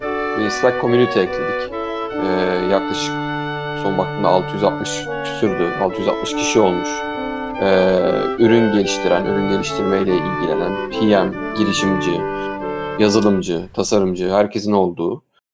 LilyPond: <<
  \new Staff \with { instrumentName = "oboe" } { \time 4/4 \tempo 4 = 143 d''2 cis''4 d''4 | e''4 fis''2.~ | fis''1~ | fis''4 d''4 e''4 fis''4~ |
fis''2 g''4 e''4 | fis''4 g''4 fis''4 e''4 | d''4 b'4 c''4 d''4~ | d''4 b'4 c''4 b'4 | }
  \new Staff \with { instrumentName = "clarinet" } { \time 4/4 a'4 b'4 cis''4 b'4 | a'1~ | a'2.~ a'8 b'8 | cis''4 b'4 a'2~ |
a'2 b'4 g'4 | c''4 b'4 a'4. g'8 | fis'4 g'8 fis'8 e'4 d'8 e'8 | fis'4 g'4 a'4 g'4 | }
  \new Staff \with { instrumentName = "saxophone" } { \time 4/4 fis'1 | e'4 d'2.~ | d'1 | cis'4 fis'4 e'4 d'4~ |
d'2. g'4 | a'4 d'2 cis'4 | d'2 c'8 b8 a4 | d'1 | }
  \new Staff \with { instrumentName = "tuba" } { \time 4/4 d'4 b4 ais4 b4 | cis'4 d'2 d4~ | d2. d'4 | ais4 b4 cis'4 d'4~ |
d'4 c'4 b4 c'4 | a4 g4 d4 a4 | d4 g4 a8 g8 fis8 e8 | d4 g4 fis4 g4 | }
>>